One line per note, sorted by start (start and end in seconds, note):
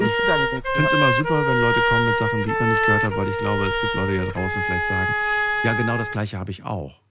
0.00 0.59 A#4
0.64 1.24 C5
1.24 2.47 A#4
2.47 3.09 A4
3.09 4.33 A#4
4.35 6.17 G#4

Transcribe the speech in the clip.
Ich bedanke mich. Ich finde es ja. immer super, wenn Leute kommen mit Sachen, die ich noch nicht gehört habe, weil ich glaube, es gibt Leute, die da draußen vielleicht sagen, ja, genau das Gleiche habe ich auch.